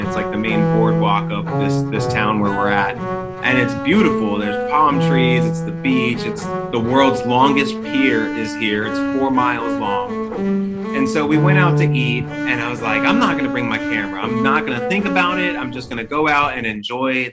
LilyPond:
\new Staff \with { instrumentName = "double bass" } { \time 4/4 \tempo 4 = 122 fis4 e2 cis4 | b,4 b4 fis4 cis'4 | a4 b4 e2 | a8 gis8 fis4 b4 a4 |
d'2 cis'4 d'8 cis'8 | b8 a8 g4 a4 d4~ | d4 d'4 cis'2 | d'4 a4 b8 cis'8 d'4 | }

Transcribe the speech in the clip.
it's like the main boardwalk of this this town where we're at and it's beautiful there's palm trees it's the beach it's the world's longest pier is here it's four miles long and so we went out to eat and i was like i'm not going to bring my camera i'm not going to think about it i'm just going to go out and enjoy